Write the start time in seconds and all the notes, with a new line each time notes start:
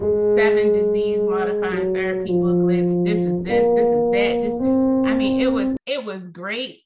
0.00 G#3
1.70 F#3
2.27 F3
3.48 A#3
4.59 C4